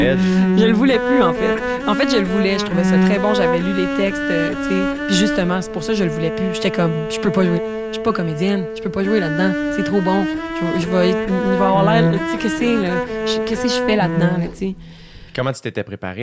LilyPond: \new Staff \with { instrumentName = "cello" } { \time 4/4 \tempo 4 = 133 fis2 b4 a8 b8 | cis'4 a8 gis8 fis4 b4 | cis'4 d'4 cis'4 d'4 | a1~ |
a1 | d'2 dis'4 e'4 | a4 b4 e4 e'8 dis'8 | cis'8 b8 a4 b4 e4 | }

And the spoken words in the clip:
edge. je le voulais plus, en fait. En fait, je le voulais. Je trouvais ça très bon. J'avais lu les textes, euh, tu sais. Puis justement, c'est pour ça que je le voulais plus. J'étais comme, je peux pas jouer. Je suis pas comédienne. Je peux pas jouer là-dedans. C'est trop bon. Je, vais- je vais, il va avoir l'air, tu sais, qu'est-ce que c'est, là? Je- Qu'est-ce que je fais là-dedans, là, tu sais? Comment tu t'étais préparé?